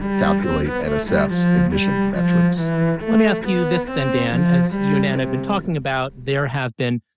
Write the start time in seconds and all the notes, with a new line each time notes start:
0.00 G3
0.43 C4
0.66 B3
0.85 A3
1.08 G3
1.30 F3
1.70 G3
2.14 F3
2.57 E3
3.00 A3
3.44 B3
3.87 C4
4.31 F3
4.70 G3
5.16 C3